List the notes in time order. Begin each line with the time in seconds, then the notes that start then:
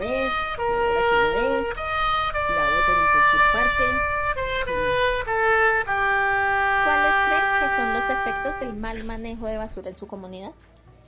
0.00 D#5
0.58 A#4
1.76 D#5
2.33 D5
4.36 C5
4.66 B4
5.26 A4
5.86 G4